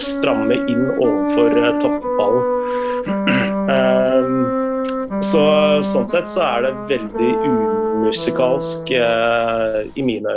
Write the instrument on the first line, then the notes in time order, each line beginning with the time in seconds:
bassoon
0.00 C#4
1.02 D4
2.01 B3
3.05 G3
4.05 C4
5.09 G3
6.06 G#3
7.12 A3
8.14 E3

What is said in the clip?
stramme inn overfor eh, toppfotballen. Um, Så, sånn sett så er det veldig umusikalsk eh, i mine